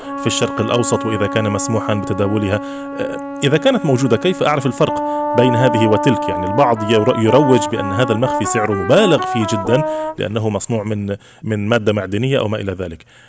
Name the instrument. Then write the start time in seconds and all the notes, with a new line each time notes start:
trombone
0.00 C#4
4.84 D4
6.75 E4
7.26 D4
7.72 C#4
8.23 D4
8.43 F#4
8.70 G4
8.94 C#4
9.17 F#4
9.41 E4
9.67 D#4